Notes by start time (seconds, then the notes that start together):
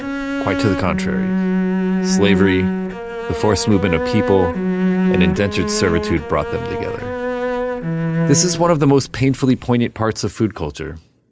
0.00 C#4
0.85 F#3
2.91 A#3
3.72 B3
4.54 F#3
5.35 G#3
6.18 A#3
6.99 B3
7.82 E3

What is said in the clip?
Quite to the contrary. Slavery, the forced movement of people, and indentured servitude brought them together. This is one of the most painfully poignant parts of food culture.